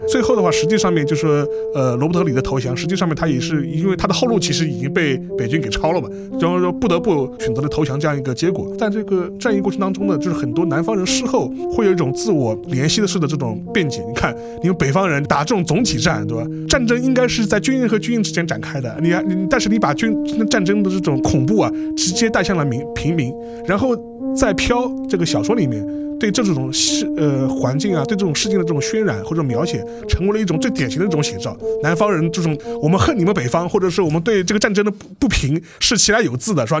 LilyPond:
\new Staff \with { instrumentName = "tuba" } { \time 4/4 \tempo 4 = 57 a2 g8 f8 e4 | f4 g4 c'8 b8 a4 | g4 c'8 d'8 e'8 c'8 f'4 | f4 ais2 dis4~ |
dis2 dis'4 d'4 | dis'4 ais2 c'4 | d'4 dis'8 d'8 c'8 ais8 a4 | ais8 gis8 c'8 ais8 a4 ais4 | }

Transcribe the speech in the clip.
最后的话，实际上面就是呃罗伯特里的投降，实际上面他也是因为他。的后路其实已经被北军给抄了嘛，然后说不得不选择了投降这样一个结果。在这个战役过程当中呢，就是很多南方人事后会有一种自我联系的式的这种辩解。你看，你们北方人打这种总体战，对吧？战争应该是在军营和军营之间展开的，你你但是你把军战争的这种恐怖啊，直接带向了民平民，然后在飘这个小说里面。对这种事呃环境啊，对这种事件的这种渲染或者描写，成为了一种最典型的这种写照。南方人这种我们恨你们北方，或者是我们对这个战争的不不平是其来有自的，是吧？